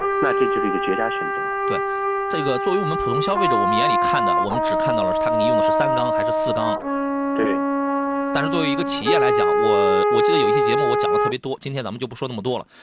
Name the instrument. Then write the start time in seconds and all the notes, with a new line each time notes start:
trombone
0.00 G4
3.34 F4
4.53 D#4
6.80 C#4
9.05 G#4